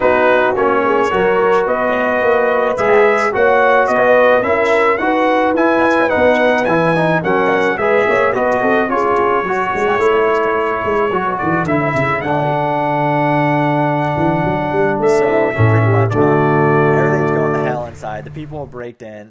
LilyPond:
<<
  \new Staff \with { instrumentName = "trumpet" } { \time 4/4 \tempo 4 = 108 b'4 cis''2 dis''4~ | dis''4 e''4 fis''4 dis''4 | e''4 fis''4 gis''4 fis''4 | gis''4 fis''4 e''4 dis''4 |
cis''1~ | cis''8 d''8 e''4 fis''2~ | fis''2. e''4~ | e''4 d''2. | }
  \new Staff \with { instrumentName = "horn" } { \time 4/4 fis'4. gis'8 ais'4 b'4~ | b'2 cis''4 b'4 | ais'4 b'2.~ | b'4 ais'4 b'8 cis''8 b'8 a'8 |
gis'4 a'2.~ | a'1~ | a'2.~ a'8 e'8 | a'8 g'8 fis'2. | }
  \new Staff \with { instrumentName = "trombone" } { \time 4/4 dis'4 cis'4 fis'2~ | fis'4 gis'4 fis'2 | e'4 fis'4 e'4 dis'4 | e'8 dis'8 cis'4 gis'4 fis'4 |
f'4 fis'4 e'2 | fis'4 e'4 d'2~ | d'1 | cis'4 a2. | }
  \new Staff \with { instrumentName = "tuba" } { \time 4/4 b4 ais4 fis4 b4 | ais4 gis4 ais4 b4 | cis'4 dis'4 e'4 b4 | e4 fis4 gis8 ais8 b8 c'8 |
cis'4 fis8 gis8 a4. gis8 | fis8 e8 d8 cis8 d2~ | d4. e8 fis8 g8 a4 | a,4 d2. | }
>>